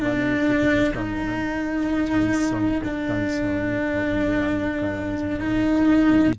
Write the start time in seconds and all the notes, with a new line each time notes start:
0.00 D4
0.94 D#4
2.83 D4
5.39 D#4